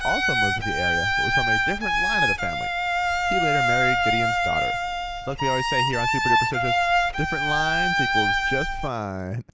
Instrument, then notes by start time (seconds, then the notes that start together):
violin
0.00 F#5
0.61 G5
1.80 G#5
2.38 F5
5.37 A#5
5.92 A5
6.53 F5
7.13 G5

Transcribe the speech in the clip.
also moved to the area, but was from a different line of the family. He later married Gideon's daughter. Like we always say here on Super Duper Duperstitious, different lines equals just fine.